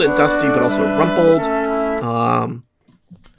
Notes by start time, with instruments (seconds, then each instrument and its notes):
0.00 bassoon B3, clarinet D4, oboe F#4, flute D5
0.38 bassoon A3
0.66 bassoon G3, oboe B4, flute E5
1.33 bassoon A3, clarinet C#4, oboe A4
1.68 oboe E4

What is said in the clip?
and dusty, but also rumpled. Um,